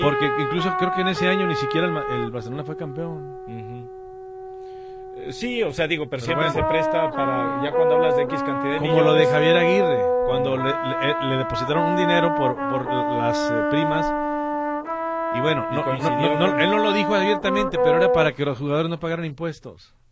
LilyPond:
\new Staff \with { instrumentName = "trombone" } { \time 4/4 \tempo 4 = 105 gis'4 fis'4 gis'2 | fis'1~ | fis'2. e'8 dis'8~ | dis'8 cis'4 b4 cis'4 b8~ |
b2~ b8 e'4.~ | e'8 d'4. cis'8 d'4.~ | d'2 e'2 | d'2~ d'8 c'8 b4 | }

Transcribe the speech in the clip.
Porque incluso creo que en ese año ni siquiera el, Barcelona fue campeón. Eh, sí, o sea, digo, pero, siempre se presta para, ya cuando hablas de X cantidad de Como lo de Javier Aguirre, cuando le, le, depositaron un dinero por, por las eh, primas. Y bueno, no, él no lo dijo abiertamente, pero era para que los jugadores no pagaran impuestos.